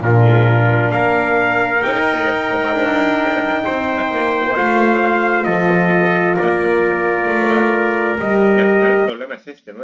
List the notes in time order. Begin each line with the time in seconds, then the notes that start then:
0.00 A#2 D4 F4 A#4
0.91 A#3 A#4 F5
1.82 D#4 G5
2.73 D4
3.65 C4 C5
4.11 A#3
4.55 A3 F4 F5
5.44 F3 A4 D#5
6.34 A#3 A#4 D5
7.28 A3
8.18 G3 G4 D#5